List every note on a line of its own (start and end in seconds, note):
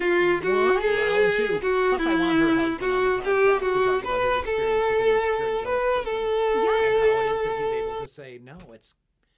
0.00 0.40 F4
0.43 0.80 F#4
0.80 1.61 G#4
1.62 1.98 F#4
1.98 2.79 E4
2.80 3.20 F#4
3.24 3.61 G4
3.61 4.02 F#4
4.04 4.44 B4
4.45 5.64 A4
5.64 6.05 B4
6.05 8.06 A4